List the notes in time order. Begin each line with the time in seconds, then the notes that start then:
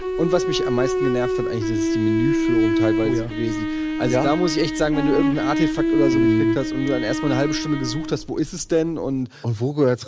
0.00 F#4
1.61 E4
3.30 D#4
4.92 C#4
5.35 D#4
5.75 E4
6.57 D#4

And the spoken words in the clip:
und was mich am meisten genervt hat, eigentlich, das ist die Menüführung teilweise Oh ja. gewesen. Also Ja. da muss ich echt sagen, wenn du irgendein Artefakt oder so gekriegt hast und du dann erstmal eine halbe Stunde gesucht hast, wo ist es denn und, Und wo gehört's